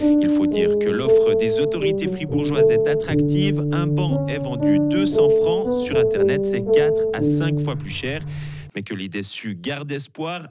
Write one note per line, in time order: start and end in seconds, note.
0.00 0.51 D4
0.51 1.03 G#3
1.04 1.79 A3
1.79 2.03 G3
2.03 2.29 F#3
2.31 2.54 D3
2.54 3.05 A3
3.10 4.09 D3
4.09 4.59 C#4
4.59 5.11 D4
5.13 5.64 A3
5.64 5.90 B3
5.91 6.15 A3
6.15 6.66 G3
6.66 7.17 A3
7.17 7.69 D3